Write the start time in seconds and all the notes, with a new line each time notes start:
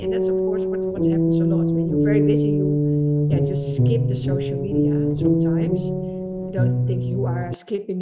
0.00 F#3
0.97 E3
1.88 D3
3.31 C#3
3.77 B2
4.24 C#3
4.69 D3
5.20 E3
5.66 F#3
6.57 B2